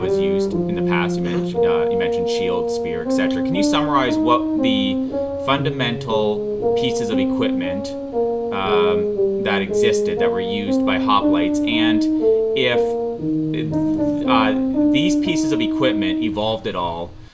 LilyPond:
\new Staff \with { instrumentName = "tuba" } { \time 4/4 \tempo 4 = 118 g4 f2 ais4~ | ais2 c'4 d'4 | dis'4 c'4 cis'4 cis4 | gis4 ais4 c'4 cis'4 |
ais4 gis4 g4 gis4 | ais4 c'4 d'4 dis'4 | a4 ais4 dis4 dis'8 d'8 | c'4 d'4 dis'2 | }